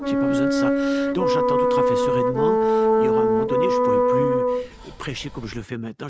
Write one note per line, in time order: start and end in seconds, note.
0.00 1.15 C#4
1.17 2.32 B3
2.33 3.46 A3
3.46 4.62 B3